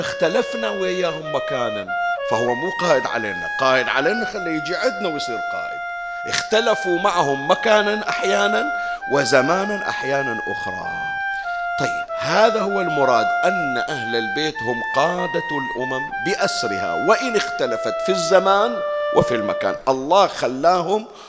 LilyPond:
\new Staff \with { instrumentName = "clarinet" } { \time 4/4 \tempo 4 = 97 cis''2 dis''4 f''8 cis''8 | ais''4 gis''4. fis''8 f''4~ | f''2~ f''8 g''4 gis''8~ | gis''4 f''4. g''4 gis''8~ |
gis''4. g''4 f''4 e''8~ | e''8 f''2 g''4 a''8~ | a''8 ais''4 a''8 g''8 f''4.~ | f''8 e''4. d''2 | }